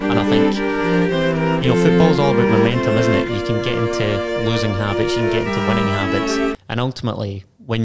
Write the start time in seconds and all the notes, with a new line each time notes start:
0.00 G3 A#3 D4 G4
0.26 C4 A4
0.54 D4 G4 A#4
0.83 F3
1.09 E3 C4 C5
1.33 A#4
1.62 F3 F4 A4
2.17 G3 A#3 A#4
2.46 E4
2.71 A3 C4 F4 C5
3.27 A#3 D5
4.90 F4 A#4
5.18 A3
5.44 G3 G4 E5
5.99 A3 C#4 E4
6.27 G4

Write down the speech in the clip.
And I think you know, football's all about momentum, isn't it? You can get into losing habits, you can get into winning habits, and ultimately, when